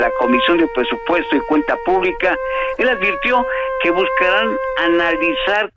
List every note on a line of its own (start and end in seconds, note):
0.00 0.53 C5
0.53 2.19 A#4
2.20 2.76 C5
2.77 3.31 C#5
3.31 5.53 C5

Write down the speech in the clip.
la Comisión de Presupuesto y Cuenta Pública, él advirtió que buscarán analizar